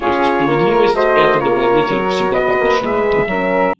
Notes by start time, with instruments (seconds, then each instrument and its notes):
0.00 bassoon C#4, horn F4, flute G#4, trumpet C#5
0.46 bassoon A#3, flute A#4
0.93 bassoon A3, horn F#4, flute C5, trumpet D#5
1.38 bassoon A#3, horn F4, flute A#4, trumpet C#5
1.87 bassoon F#3, horn F#4
2.31 bassoon B3, flute B4, trumpet D#5
2.59 bassoon A#3
2.81 bassoon G#3, horn G#4, trumpet E5
3.26 bassoon F#3, horn C#4, flute A#4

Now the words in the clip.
То есть справедливость– это добродетель всегда по отношению к другим.